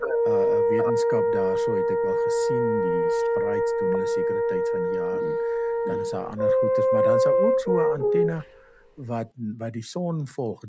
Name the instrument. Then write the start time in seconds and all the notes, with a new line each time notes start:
horn
0.00 A#4
6.37 C5
7.65 A#4
7.99 G#4